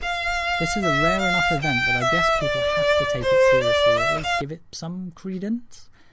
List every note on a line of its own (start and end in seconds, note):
0.01 0.81 F5
0.82 1.18 E5
1.18 1.58 F5
1.61 2.00 G5
2.00 2.40 E5
2.40 3.20 D5
3.22 3.61 C5
3.61 3.97 D5
3.97 4.17 E5
4.23 4.41 F5